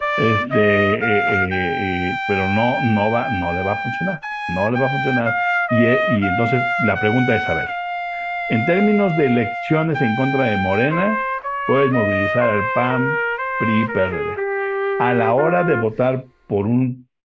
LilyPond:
\new Staff \with { instrumentName = "trumpet" } { \time 4/4 \tempo 4 = 121 d''4 dis''4 f''4 g''4~ | g''1~ | g''8 gis''4 g''4 f''4 dis''8~ | dis''8 f''4. fis''4. f''8~ |
f''1 | g''2 c''4 cis''4 | dis''4 c''4 ais'4 c''4 | ais'8 gis'8 g'2 f'4 | }